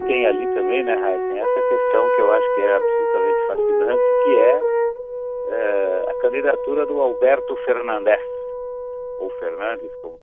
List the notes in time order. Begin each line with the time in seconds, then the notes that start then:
0.00 F#4
1.40 B4
2.80 A#4
3.54 G#4
3.89 B4
4.60 A#4
4.95 B4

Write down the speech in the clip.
tem ali também, né, Heisen, essa questão que eu acho que é absolutamente fascinante, que é, é a candidatura do Alberto Fernandes, ou Fernandes, como